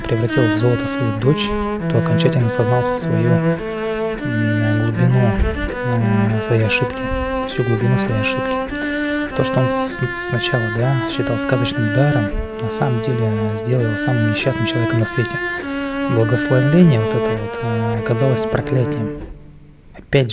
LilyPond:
\new Staff \with { instrumentName = "cello" } { \time 4/4 \tempo 4 = 100 e'8 dis'8 cis'4 gis4 e4 | b4 e4 a4 d'4~ | d'16 f16 g8 a16 d'16 b8 g8 a8 b8 c'8~ | c'8 g'8 g8 c'4 d'4 c'8~ |
c'8 f'4. e'8 cis'4 d'8~ | d'8 a2~ a8 d'4 | e'4 f'4 cis'4 d'4 | a4 ais4 a4 d4 | }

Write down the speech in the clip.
превратил в золото свою дочь, то окончательно осознал свою глубину э, своей ошибки, всю глубину своей ошибки. То, что он сначала да, считал сказочным даром, на самом деле сделало его самым несчастным человеком на свете. Благословление вот это вот э, оказалось проклятием. Опять